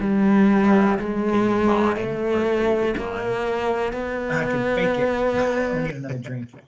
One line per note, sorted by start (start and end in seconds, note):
0.00 0.98 G3
0.99 1.96 G#3
1.96 2.94 A3
2.97 3.92 A#3
3.92 5.89 B3